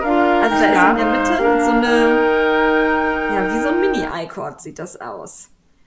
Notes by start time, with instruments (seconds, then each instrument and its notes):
0.00 bassoon D4, clarinet F4, oboe A#4, flute F5
0.49 clarinet D#4, bassoon D#4, flute G5
0.72 clarinet D4
0.92 bassoon G#3, clarinet D#4, oboe C5, flute F5
1.37 bassoon A#3, clarinet D4, oboe A#4
1.83 bassoon D#3, clarinet D#4, flute G5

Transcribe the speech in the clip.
Also da ja. ist in der Mitte so eine, ja, wie so ein Mini-I-Cord sieht das aus.